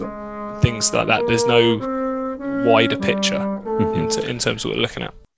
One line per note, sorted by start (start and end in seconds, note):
0.00 1.15 G#3
1.15 1.76 A#3
1.79 2.38 C4
2.38 2.98 C#4
2.98 3.59 G3
3.64 4.24 A3